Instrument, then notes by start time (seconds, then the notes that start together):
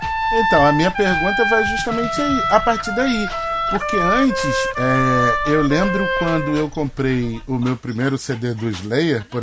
oboe
0.00 A5
0.94 G5
1.88 E5
2.83 F5
3.30 E5
3.79 D5
4.28 C5
4.74 D5
5.69 C5